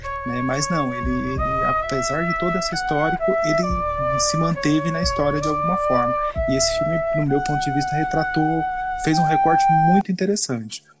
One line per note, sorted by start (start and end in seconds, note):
0.02 1.37 C#5
1.37 1.81 D#5
1.81 2.72 E5
2.72 3.17 F#5
3.19 3.62 E5
3.62 4.52 D5
4.55 5.40 C#5
5.40 6.31 D5
6.34 7.25 E5
7.27 9.09 F#5
9.11 10.01 G5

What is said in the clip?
Né? Mas não, ele, ele, apesar de todo esse histórico, ele se manteve na história de alguma forma. E esse filme, no meu ponto de vista, retratou, fez um recorte muito interessante